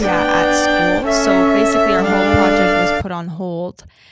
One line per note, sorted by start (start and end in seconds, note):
0.00 1.02 B3
0.00 1.01 D4
0.00 1.00 D5
0.00 1.03 G5
1.02 2.02 C#4
1.02 3.01 A4
1.02 2.00 E5
1.02 2.04 E5
2.00 3.01 D4
2.00 3.00 D5
2.00 3.01 F5